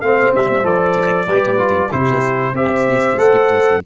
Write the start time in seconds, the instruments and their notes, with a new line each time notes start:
0.00 tuba A3, trombone C4, horn C5, trumpet F5
0.35 tuba G3, trumpet E5
0.63 tuba F3, trombone A4, trumpet D5
1.27 tuba G3, trombone G4, horn B4
1.58 trombone F4
1.89 tuba C3, trombone E4, horn G4, trumpet C5
2.53 tuba C4, trombone G4, horn C5, trumpet E5
3.17 tuba A3, trombone A4, trumpet F#5